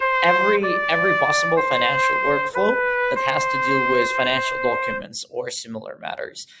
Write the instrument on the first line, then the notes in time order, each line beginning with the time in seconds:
trumpet
0.00 C5
0.62 D5
1.56 C5
2.53 B4
3.16 C5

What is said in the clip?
every every possible financial workflow that has to deal with financial documents or similar matters.